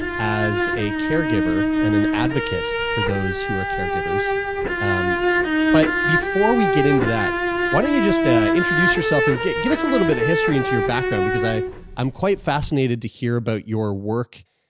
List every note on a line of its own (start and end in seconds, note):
0.00 0.78 F4
0.78 2.30 D#4
2.30 3.08 A#4
3.09 4.65 G4
4.67 5.44 F4
5.44 5.83 D#4
5.85 6.22 F4
6.22 7.00 G4
7.04 7.80 F4
7.80 8.56 E4
8.56 8.94 F4
8.94 9.33 A4
9.34 9.73 A#4
9.75 10.11 E4
10.11 10.50 A4
10.51 10.89 G4
10.89 11.67 F#4